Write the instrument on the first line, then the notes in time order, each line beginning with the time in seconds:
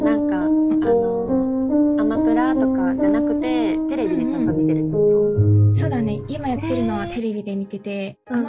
tuba
0.00 D4
0.40 D#4
0.84 A#3
1.27 C4
1.69 D4
2.14 D#4
2.54 C4
2.98 D4
3.40 D#4
4.48 D#3
4.92 G#3
5.35 G#2
5.77 C#3